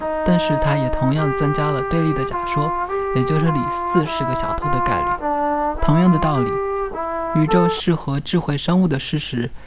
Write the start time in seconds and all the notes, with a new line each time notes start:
0.00 D#4
1.18 G4
2.31 F4
2.88 G4
3.46 F4
4.05 E4
4.61 F4
5.19 D4
5.76 E4
6.04 F4
6.33 G4
6.93 E4
7.47 A4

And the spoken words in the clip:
但是它也同样增加了对立的假说，也就是李四是个小偷的概率。同样的道理，宇宙适合智慧生物的事实